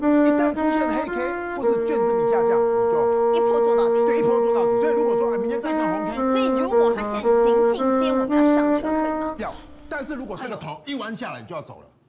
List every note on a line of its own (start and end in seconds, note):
0.00 0.54 D4
0.55 1.06 D#4
1.06 1.60 F4
1.61 5.62 A#3
5.62 6.15 D#4
6.15 6.68 C4
6.70 6.94 A#3
6.94 7.21 G#3
7.22 7.76 A#3
7.76 8.28 C4
8.28 8.81 D4
8.82 9.36 D#4